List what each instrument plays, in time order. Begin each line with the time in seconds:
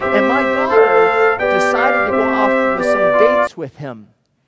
0.00 tuba C4, trombone G4, horn C5, trumpet E5
0.69 tuba A3, trombone A4, trumpet F5
1.38 tuba B3, trombone G4, horn D5, trumpet G5
1.76 trumpet F5
2.07 tuba C4, horn C5, trumpet E5
2.76 tuba B3, trumpet D5, horn D5
3.13 trombone F4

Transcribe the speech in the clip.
And my daughter decided to go off with some dates with him.